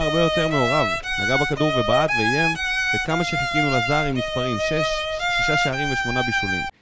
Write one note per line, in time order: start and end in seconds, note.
0.00 0.50 D#5
0.50 1.02 E5
1.02 1.54 F#5
1.56 2.07 D#5
2.07 2.55 G#5
2.55 3.06 F#5
3.09 4.12 F5
4.15 5.19 D#5
5.19 5.70 F5
5.72 6.70 G5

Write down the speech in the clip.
הרבה יותר מעורב. נגע בכדור ובעט ואיים, וכמה שחיכינו לזר עם מספרים, שש, שישה שערים ושמונה בישולים.